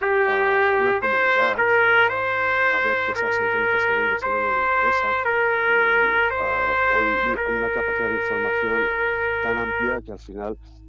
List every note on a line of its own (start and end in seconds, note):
0.01 1.02 G4
1.02 1.55 C5
1.57 2.09 A#4
2.09 3.14 C5
3.15 4.21 A#4
4.22 5.24 C5
5.24 6.30 A#4
6.30 7.35 C5
7.36 9.99 A#4